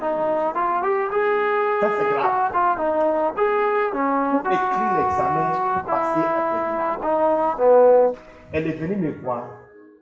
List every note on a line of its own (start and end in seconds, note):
0.00 0.55 D#4
0.55 0.82 F4
0.82 1.10 G4
1.11 2.22 G#4
2.22 2.50 F#4
2.53 2.77 F4
2.77 3.33 D#4
3.36 3.92 G#4
3.92 4.44 C#4
4.44 5.84 F#4
5.87 6.99 E4
7.02 7.57 D#4
7.57 8.13 B3